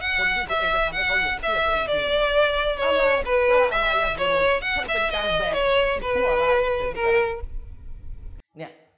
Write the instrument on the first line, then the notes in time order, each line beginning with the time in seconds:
violin
0.00 F#5
0.48 E5
0.92 F#5
1.42 E5
1.87 D5
2.77 C#5
3.25 B4
3.70 E5
4.17 C#5
4.61 F#5
4.88 E5
5.10 D#5
5.52 C#5
6.01 B4
6.94 A#4